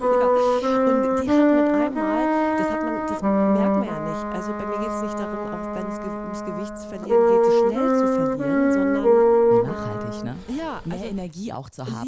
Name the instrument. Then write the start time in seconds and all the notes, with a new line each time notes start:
bassoon
0.00 B3
0.60 C4
1.25 D4
1.94 D#4
3.21 G3
3.85 G#3
7.08 A#3
7.73 C4
8.38 C#4
9.02 A#3
9.65 G#3